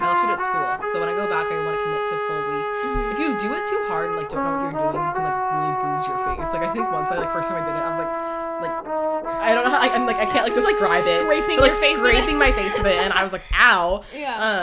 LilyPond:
\new Staff \with { instrumentName = "trombone" } { \time 4/4 \tempo 4 = 146 f'4 fis'4 gis'2~ | gis'1~ | gis'2~ gis'8 cis'4 dis'8 | f'8 fis'2. e'8~ |
e'8 fis'4 e'2~ e'8~ | e'4. dis'4 e'4 fis'8~ | fis'4. gis'2~ gis'8~ | gis'1 | }